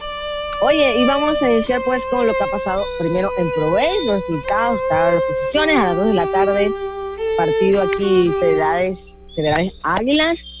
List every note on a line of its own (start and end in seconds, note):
0.00 1.65 D5
1.67 2.77 C5
2.78 4.43 B4
4.43 5.53 C5
5.53 7.17 G4
7.17 7.72 A4
7.74 8.02 G4
8.02 8.26 F#4
8.26 8.81 G4